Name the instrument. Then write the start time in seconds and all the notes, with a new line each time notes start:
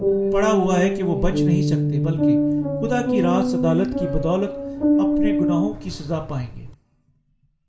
tuba
0.00 G3
1.30 D3
2.18 D4
2.61 C#4
3.05 B3
3.91 C#4
4.80 D4